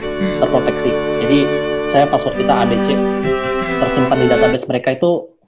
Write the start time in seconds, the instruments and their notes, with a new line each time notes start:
0.00 cello D3, viola A3, violin F#4 D5
2.33 cello G3, viola B3, violin G4
3.21 viola C4, cello C4, violin E5
3.68 cello B3
4.11 cello A3, violin A4 F#5